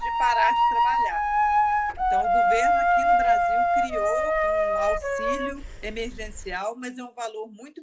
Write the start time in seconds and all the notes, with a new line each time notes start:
0.00 A#5
1.08 G#5
1.97 F#5
2.22 F5
3.88 D#5
5.01 C#5